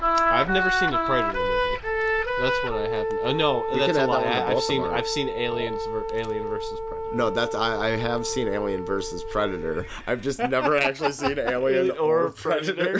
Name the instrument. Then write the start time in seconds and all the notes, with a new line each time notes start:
oboe
0.00 E4
0.47 F#4
0.91 E4
1.33 B4
1.83 A4
2.26 B4
2.70 A4